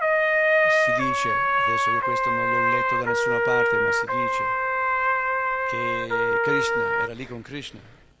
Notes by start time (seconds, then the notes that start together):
0.00 D#5
0.99 C#5
2.02 C5
3.05 A#4
4.07 C5
6.09 A#4